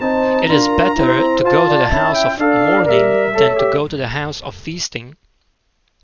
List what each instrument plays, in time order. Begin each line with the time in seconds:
0.00 tuba C4, trombone D#4, horn C5, trumpet A5
0.45 tuba D4, trombone F4, horn A#4, trumpet A#5
0.95 trombone C4, tuba E4, horn C5
1.43 tuba F4, trombone F4, trumpet A5
1.67 horn D5
1.90 tuba C#4, trombone E4, horn E5
2.14 trumpet G5
2.37 tuba D4, trombone A4, horn D5, trumpet F5
2.84 tuba G3, trombone A#4, trumpet E5
3.34 tuba A3, trombone A4, horn C#5
3.56 trombone G4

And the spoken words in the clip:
it is better to go to the house of mourning than to go to the house of feasting,